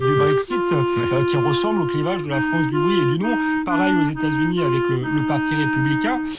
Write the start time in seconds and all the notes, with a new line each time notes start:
0.00 G4
0.48 F4
2.28 D#4
2.71 F4
3.20 D#4
3.65 D4
4.12 D#4
4.54 F4
5.00 D#4